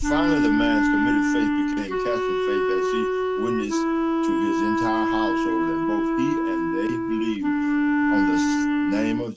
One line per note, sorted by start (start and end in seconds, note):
0.02 1.87 D4
1.88 3.67 F#4
3.67 7.36 E4
7.41 9.24 D4